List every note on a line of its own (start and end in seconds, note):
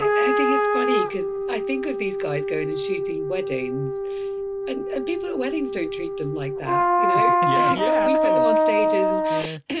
0.00 1.09 G#4
1.09 6.64 G4
6.66 7.77 F4
7.77 9.43 D#4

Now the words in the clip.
i think it's funny because i think of these guys going and shooting weddings and, and people at weddings don't treat them like that you know Yeah. Yeah, we put them on stages and Yeah.